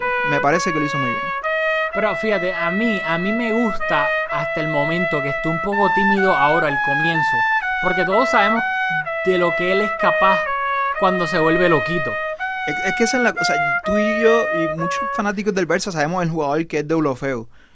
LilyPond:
\new Staff \with { instrumentName = "trumpet" } { \time 4/4 \tempo 4 = 126 b'4 cis''2 dis''4 | e''1 | dis''4 e''2. | a''4 fis''4 gis''4 a''4 |
fis''4 e''4 fis''4 e''4~ | e''4 dis''4 cis''4 dis''4~ | dis''2 fis''2 | f''4 dis''2 cis''4 | }